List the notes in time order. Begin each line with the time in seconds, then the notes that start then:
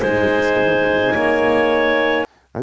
0.00 G#3 D#4 C5 G#5
1.14 A#3 C#5